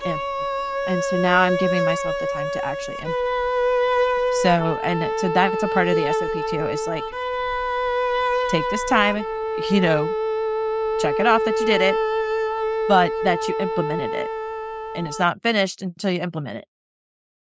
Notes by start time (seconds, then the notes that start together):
0.00 C#5
3.04 B4
4.58 A4
7.11 B4
9.18 A4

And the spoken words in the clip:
implement. And so now I'm giving myself the time to actually implement. So, and so that's a part of the SOP too. It's like, take this time, you know, check it off that you did it, but that you implemented it. And it's not finished until you implement it.